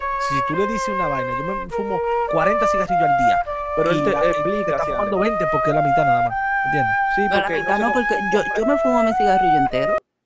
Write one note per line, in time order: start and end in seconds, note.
0.00 0.53 C#5
0.53 1.67 C5
1.71 2.28 A#4
2.28 2.85 D5
2.87 3.44 F5
3.45 5.14 D5
5.14 5.71 D#5
5.71 6.28 F5
6.29 7.43 G5
7.43 8.57 G#5
8.58 9.11 E5
9.11 9.68 F#5
9.70 9.98 D#5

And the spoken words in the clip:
Si tú le dices una vaina, yo me fumo 40 cigarrillos al día. Pero él te la- explica. está sí, fumando Andrés. 20 porque es la mitad nada más. ¿Entiendes? Sí, Pero la porque mitad se no, porque yo, yo me fumo mi cigarrillo entero.